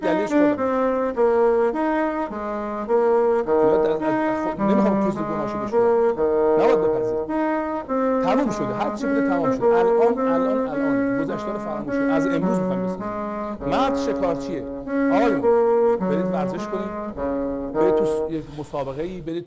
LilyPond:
\new Staff \with { instrumentName = "bassoon" } { \time 4/4 \tempo 4 = 105 dis'8 d'8 c'4 ais4 dis'4 | gis4 ais4 dis4 dis'4 | g4 gis4 ais8. dis4~ dis16~ | dis8. dis'4 c'4 gis4 cis'16~ |
cis'8 c'16 ais4 c'4 cis'4 gis16~ | gis8. cis'4 fis4 gis4 cis16~ | cis2 cis'4 ais4 | fis4 gis4 cis4 dis4 | }